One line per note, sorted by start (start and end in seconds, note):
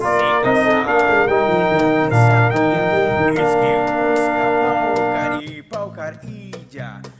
0.00 0.44 A#3
0.00 0.41 F4
0.00 0.64 A#4
0.00 0.44 D5
0.44 0.85 C4
0.44 0.86 D#4
0.44 0.85 D#5
0.64 0.85 A4
0.85 1.07 A#3
0.85 1.27 D4
0.85 5.40 A#4
0.85 1.27 F5
1.09 1.27 G#3
1.27 1.47 G3
1.27 2.11 D#4
1.27 2.10 G5
1.47 1.67 F3
1.71 2.10 D#3
2.10 2.51 A#2
2.10 2.52 D4
2.10 2.50 F5
2.50 2.71 D#3
2.50 3.34 D#4
2.50 3.32 G5
2.71 2.91 F3
2.91 3.12 G3
3.16 3.36 D#3
3.35 5.40 A#3
3.35 5.40 D4
3.35 5.40 F5